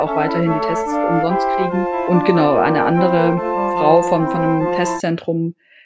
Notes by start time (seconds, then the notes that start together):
0.00 C#4 A4 E5
0.23 E4
0.43 A3 A4 C#5
0.84 D4 D5
0.90 F5
1.26 E4 G4 C5 G5
1.68 F4 A5
1.91 E4
2.11 D4 D5
2.33 C4
2.51 A#3 G5
2.93 C4 E4 C5
3.16 A#3
3.36 A3 F4 A5
3.54 G3
3.73 F3
4.18 C4 E4 G5
4.57 F3 F4 A5
4.80 E4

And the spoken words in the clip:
auch weiterhin die Tests umsonst kriegen. Und genau, eine andere Frau von, von einem Testzentrum